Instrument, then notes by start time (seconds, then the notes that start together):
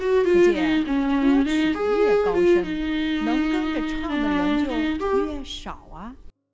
viola
0.00 F#4
0.25 F4
0.54 D#4
0.86 C#4
1.46 D#4
1.74 G#4
2.33 F4
2.63 D#4
4.09 D4
4.69 D#4
4.99 G4